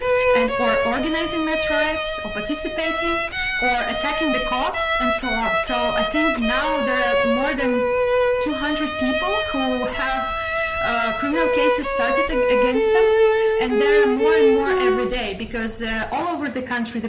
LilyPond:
\new Staff \with { instrumentName = "violin" } { \time 4/4 \tempo 4 = 127 b'4 cis''4 dis''2~ | dis''2 e''4 fis''4 | dis''2 e''4 fis''8 e''8 | dis''4 e''8 dis''8 cis''2 |
b'2 dis''2~ | dis''4 e''2. | b'4 cis''4 b'4 a'4~ | a'4 gis'4 a'4 fis'4 | }